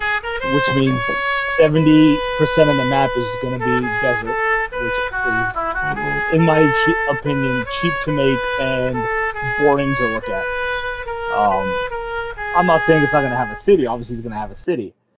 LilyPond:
\new Staff \with { instrumentName = "oboe" } { \time 4/4 \tempo 4 = 141 gis'8 ais'8 c''4 cis''2 | b'1~ | b'8 a'8 gis'4 a'4 b'4 | fis'4 e'8 fis'8 gis'4 a'4~ |
a'4 b'4 cis''4 b'4~ | b'4 a'4 gis'4 cis''4 | b'2 ais'4 b'4 | ais'4 gis'2. | }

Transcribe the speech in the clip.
which means 70% of the map is going to be desert, which is, Mhm. in my che- opinion, cheap to make and boring to look at. Um, I'm not saying it's not going to have a city. Obviously, it's going to have a city.